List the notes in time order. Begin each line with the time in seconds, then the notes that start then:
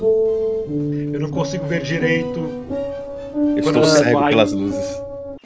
0.00 A3
0.66 D3
1.32 C#4
1.99 B3
2.69 C#4
3.33 D4
4.69 C#4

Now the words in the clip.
Eu não consigo ver direito. Eu estou cego vai- pelas luzes.